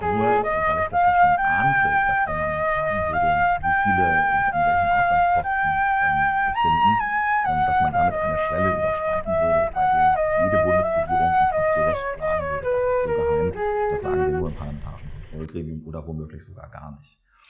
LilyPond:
\new Staff \with { instrumentName = "flute" } { \time 4/4 \tempo 4 = 133 gis'4 dis''4 f''4 g''4~ | g''4 dis''2 f''4 | g''2 f''2 | g''2~ g''8 ais''4 gis''8~ |
gis''8 fis''4 f''8 dis''2~ | dis''8 e''4 fis''4 dis''4. | e''8 fis''4 dis''4 cis''8 dis''8 cis''8 | b'4 ais'4 gis'4 fis'4 | }